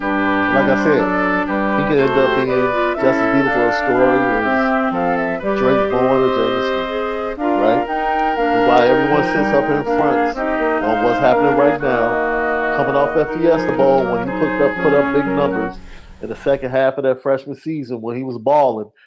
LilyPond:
<<
  \new Staff \with { instrumentName = "flute" } { \time 4/4 \tempo 4 = 122 b'4. c''8 d''4 b'4 | a'8 g'8 d''4 e''4 f''4~ | f''4 e''4 f''8 e''8 d''4 | dis''2. f''4 |
g''4 f''4 g''2 | f''4 dis''4 f''2 | dis''2. ais'4~ | ais'4 c''4 cis''4 ais'4 | }
  \new Staff \with { instrumentName = "oboe" } { \time 4/4 g'2 a'4 g'4 | c''4 b'4 a'2 | g'2 a'4 b'4 | c''2. ais'4~ |
ais'1~ | ais'8 gis'8 g'4 c''4 ais'8 gis'8 | fis'2.~ fis'8 gis'8 | ais'4 gis'2~ gis'8 fis'8 | }
  \new Staff \with { instrumentName = "clarinet" } { \time 4/4 d'1 | fis'4 g'8 f'8 e'4 d'4~ | d'4 c'2 g'4~ | g'2 gis'4 f'4 |
dis'4 d'4 dis'2 | d'4 dis'2 d'4 | ais2. dis'4~ | dis'8 ais8 dis'4 cis'2 | }
  \new Staff \with { instrumentName = "bassoon" } { \time 4/4 g,4 g4 fis4 g4 | a4 b4 cis'4 d'4 | b4 c'4 f4 g4 | c'2. d'4 |
dis'4 ais4 dis8 f8 g8 gis8 | ais4 c'8 ais8 gis4 ais4 | dis2.~ dis8 f8 | fis2 f8 cis8 fis4 | }
>>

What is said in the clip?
And like I said, he can end up being just as beautiful a story as Drayk Bowen or Jaylen Sneed, right? That's why everyone sits up in front on what's happening right now, coming off that Fiesta Bowl when he put up put up big numbers in the second half of that freshman season when he was balling.